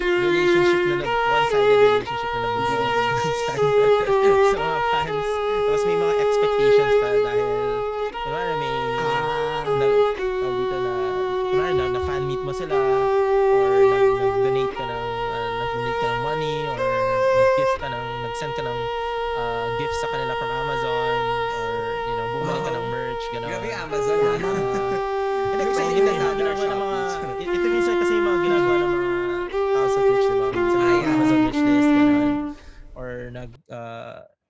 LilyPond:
\new Staff \with { instrumentName = "violin" } { \time 4/4 \tempo 4 = 59 f'4 ais'8 gis'8 ais'4. gis'8 | g'8 ais'8 gis'2. | ais'4. gis'8 fis'2~ | fis'8 g'2 ais'4.~ |
ais'8 c''4 ais'2~ ais'8~ | ais'2.~ ais'8 gis'8 | g'2. f'4~ | f'4 g'4 f'8 dis'8 d'4 | }